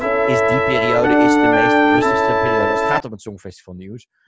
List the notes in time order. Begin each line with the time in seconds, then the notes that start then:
0.00 C#4 E4 A4 E5
1.01 D4 F#5
1.52 G5
2.01 C#4 E4 A5